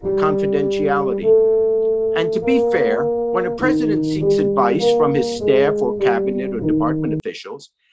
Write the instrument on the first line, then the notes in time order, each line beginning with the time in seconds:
tuba
0.03 G3
1.22 A3
2.42 A#3
3.59 D#3
4.20 G3
4.79 A#3
5.39 G#3
5.98 G3
6.61 D#3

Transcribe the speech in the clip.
confidentiality. And to be fair, when a president seeks advice from his staff or cabinet or department officials,